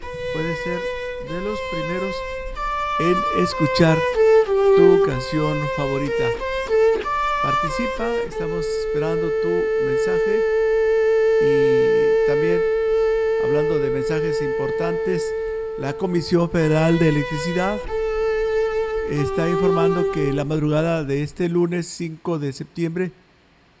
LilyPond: \new Staff \with { instrumentName = "viola" } { \time 4/4 \tempo 4 = 94 b'2 c''2 | d''4. c''8 b'8 a'8 g'4 | c''4. ais'8 c''8 a'8 d''4 | c''8 ais'8 a'2.~ |
a'1~ | a'1~ | a'2 b'2 | a'2 g'2 | }